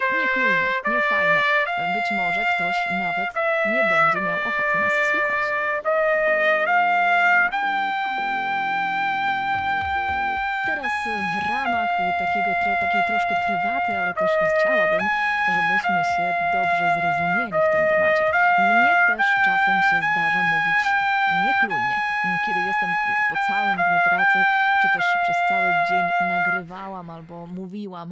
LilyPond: \new Staff \with { instrumentName = "trumpet" } { \time 4/4 \tempo 4 = 72 c''4 d''4 f''2 | e''4 d''2 dis''4 | f''4 g''2.~ | g''4 gis''4 f''2~ |
f''4 dis''4 gis''4 f''4~ | f''4 dis''4 f''4 g''4 | gis''4 g''4 gis''2 | g''8 f''8 g''4 f''2 | }